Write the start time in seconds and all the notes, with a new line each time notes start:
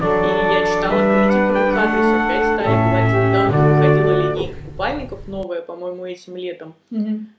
0.00 F#3 D4 A4 D5
0.89 G3 B4 E5
1.29 F#5
1.54 G5
1.72 A3 A4 F#5
2.64 A2 C#4 E5
3.10 G4
3.49 D3 A3 F#4 D5